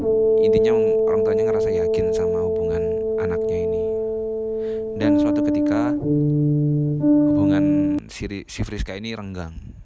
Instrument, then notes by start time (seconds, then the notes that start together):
tuba
0.00 A3
5.00 D4
6.01 D3
7.00 D4